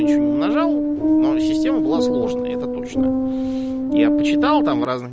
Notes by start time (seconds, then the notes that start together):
0.00 D4
0.99 D#4
1.93 B3
2.94 C4
3.89 D4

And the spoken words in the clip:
ничего не умножал, но система была сложная, это точно. Я почитал, там в разных